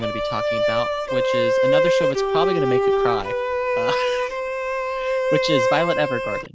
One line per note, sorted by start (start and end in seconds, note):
0.00 1.07 D5
1.07 2.13 C5
2.13 3.20 G4
3.24 4.30 B4
4.30 6.44 C5